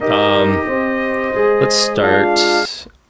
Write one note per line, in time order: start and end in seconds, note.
0.00 0.66 D#4
0.00 1.34 G4
0.00 0.66 A#4
0.00 1.99 D#5
0.66 1.33 C4
0.66 2.00 C5
1.34 2.65 G#3
1.34 1.99 G#4
1.99 2.65 D4
1.99 2.65 F4
1.99 2.65 F5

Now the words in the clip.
Um, let's start 'Cause You